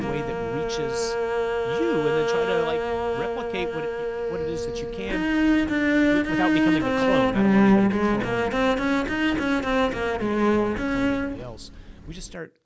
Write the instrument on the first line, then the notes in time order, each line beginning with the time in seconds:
cello
0.00 A#3
5.11 D#4
5.68 D4
6.24 D#4
6.81 C4
7.34 G3
7.91 G#3
8.23 A#3
8.51 C4
8.77 C#4
9.08 D#4
9.38 C#4
9.63 C4
9.92 A#3
10.20 G#3
10.77 C#4